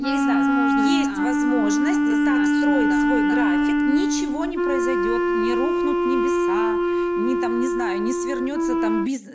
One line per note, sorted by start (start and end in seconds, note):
0.00 1.13 C#4
1.13 4.53 D4
4.53 8.50 F4
8.50 9.07 E4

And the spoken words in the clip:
не Есть знаю, возможность, есть да. возможность Однозначно, так строить да, свой да. график, ничего не произойдет, не рухнут небеса, не там, не знаю, не свернется там, биз...